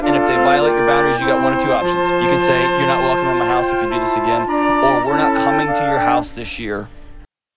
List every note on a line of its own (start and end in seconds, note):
0.00 0.30 D4
0.00 1.16 F4
0.00 0.62 A4
0.00 0.60 F5
0.33 0.59 C4
0.59 1.19 A#3
0.59 1.20 D5
0.59 1.79 G5
1.16 1.79 C4
1.16 1.75 E4
1.16 4.47 C5
1.79 3.29 F3
1.79 5.06 F4
1.79 3.56 A5
3.29 3.88 F4
3.56 3.86 G5
3.88 4.47 E4
3.88 4.48 A5
4.47 5.04 D4
4.47 5.06 D5
4.47 5.06 A#5
5.04 5.63 C#4
5.04 5.66 E4
5.04 6.25 A4
5.04 5.35 A5
5.35 5.64 G5
5.66 6.25 D4
5.66 5.95 F5
5.95 6.25 G5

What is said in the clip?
And if they violate your boundaries, you got one or two options. You can say, You're not welcome in my house if you do this again, or we're not coming to your house this year